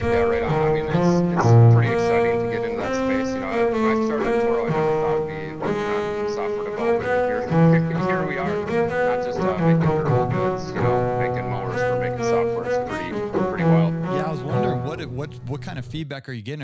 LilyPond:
\new Staff \with { instrumentName = "double bass" } { \time 4/4 \tempo 4 = 128 ais4 dis4 f4 ais,4 | ais2 c'4. ais8 | a4 ais4 dis2 | gis2~ gis8 ais8 b4 |
e4 fis4 gis8 ais8 b4 | fis8 e8 dis8 b,8 fis4 b,4~ | b,4 b4 ais4 b8 dis'8 | gis8 fis8 e4 fis4 b,4 | }